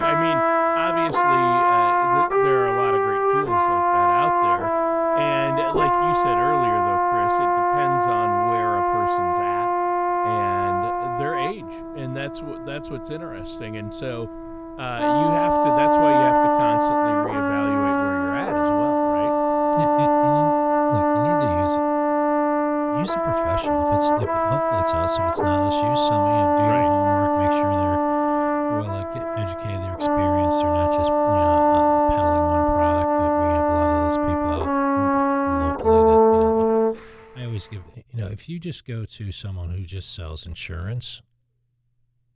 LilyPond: \new Staff \with { instrumentName = "trombone" } { \time 4/4 \tempo 4 = 52 e'4 f'4 g'4 f'4 | e'4 f'2.~ | f'2 e'2~ | e'4 d'2 cis'4 |
d'1 | e'8 d'8 e'4 d'2~ | d'4 e'4 d'2~ | d'2 cis'4 a4 | }